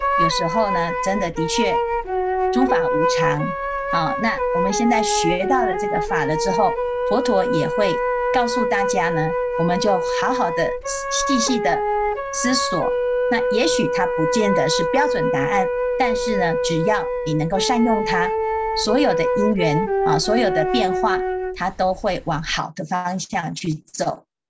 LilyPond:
\new Staff \with { instrumentName = "flute" } { \time 4/4 \tempo 4 = 89 cis''8 b'4. ais'4 fis'4 | b'4 cis''4. b'8 gis'4 | fis'8 gis'8 ais'4 b'2~ | b'1 |
cis''4 gis'4 cis''4 b'4~ | b'1~ | b'2 a'2 | b'4 a'8 g'8 fis'2 | }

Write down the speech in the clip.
有时候呢，真的的确，诸法无常啊。那我们现在学到了这个法了之后，佛陀也会告诉大家呢，我们就好好的细细的思索。那也许它不见得是标准答案，但是呢，只要你能够善用它，所有的因缘啊，所有的变化，它都会往好的方向去走。